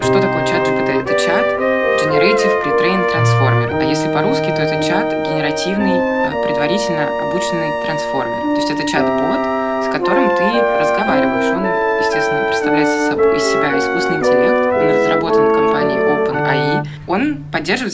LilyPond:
<<
  \new Staff \with { instrumentName = "trumpet" } { \time 4/4 \tempo 4 = 114 c''2 d''4 dis''4 | f''8 dis''8 d''2 g''4~ | g''2. a''4 | ais''1~ |
ais''2. a''4 | g''2 a''4 g''4 | fis''4 e''4 fis''4 d''4 | e''4 cis''4 d''4 fis''4 | }
  \new Staff \with { instrumentName = "horn" } { \time 4/4 g'2 d''4 c''4~ | c''4 ais'2.~ | ais'2. c''4 | d''1~ |
d''4 e''2 c''4 | d''4 c''8 ais'8 a'2~ | a'4. g'8 fis'2 | e'2 a'2 | }
  \new Staff \with { instrumentName = "trombone" } { \time 4/4 dis'2 g'2 | f'2. dis'4~ | dis'1 | f'1~ |
f'4 g'2 f'4~ | f'4 e'2. | d'4 cis'2 b4~ | b4 a2 d'4 | }
  \new Staff \with { instrumentName = "tuba" } { \time 4/4 c4 c'4 b4 c'8 ais8 | a4 ais4 ais,4 dis4~ | dis4 dis'4 cis'4 c'4 | ais1 |
d'4 c'2 f'4 | ais4 c'4 cis'2 | d'4 a4 ais4 b4 | gis4 a4 fis4 d4 | }
>>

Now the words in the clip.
что такое чат GPT? Это чат Generative Pre-trained Transformer. А если по-русски, то это чат генеративный, э, предварительно обученный трансформер. То есть это чат-бот, с которым ты разговариваешь. Он, естественно, представляет из себя искусственный интеллект. Он разработан компанией OpenAI. Он поддерживает